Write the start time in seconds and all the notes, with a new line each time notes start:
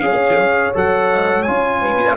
0.00 C#4 G#4 C#5 F5
0.74 F#3 A4 F#5
1.42 C#4 F4 G#5
1.80 B4